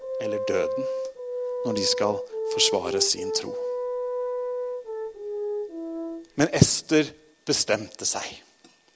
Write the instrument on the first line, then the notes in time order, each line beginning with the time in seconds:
horn
0.00 C5
1.15 B4
2.29 A4
2.81 G4
3.14 A4
3.43 B4
4.85 A4
5.14 G#4
5.68 E4